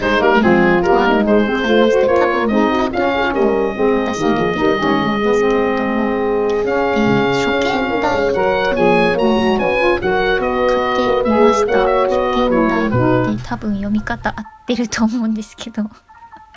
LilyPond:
<<
  \new Staff \with { instrumentName = "oboe" } { \time 4/4 \tempo 4 = 144 c''8 ais'8 gis'4 ais'4 c''4~ | c''4 cis''4 dis''4 f''4 | dis''1~ | dis''1 |
f''1 | fis''4 gis''4 ais''4 gis''4 | fis''4 dis''2 e''4 | fis''8 e''8 dis''4 cis''4 b'4 | }
  \new Staff \with { instrumentName = "horn" } { \time 4/4 dis'4 f'4. dis'4 gis'8 | c''4. ais'8 gis'8 fis'8 f'8 gis'16 f'16 | ais'4 gis'4 g'8 gis'8 ais'8 g'8 | gis'1~ |
gis'2. cis''4~ | cis''2. b'4 | ais'4 b'2. | cis''4. b'4 ais'8 fis'4 | }
  \new Staff \with { instrumentName = "saxophone" } { \time 4/4 gis8 ais8 c'4 ais4 gis8 c'8 | f'8 fis'8 f'4 dis'4 cis'4~ | cis'4 c'4 ais4 dis'8 cis'8~ | cis'8 b8 c'2. |
cis'1 | ais'4 gis'4 fis'4. f'8 | fis'2. gis'4 | fis'2 e'4 dis'4 | }
  \new Staff \with { instrumentName = "tuba" } { \time 4/4 gis8 g8 f4 g4 gis4 | a4 ais4 c'4 cis'4 | g4 gis4 dis8 f8 g8 dis8 | gis1 |
cis'4 cis4 cis'8 c'8 ais8 gis8 | fis4 f4 ais8 fis8 cis'4 | fis4 b4. ais8 gis4 | ais4 b4 fis4 b,4 | }
>>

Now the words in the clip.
えー、とあるものを買いまして、多分ね、タイトルにも私入れてると思うんですけれども、えー、初見台というものを買ってみました。初見台で多分読み方合ってると思うんですけど。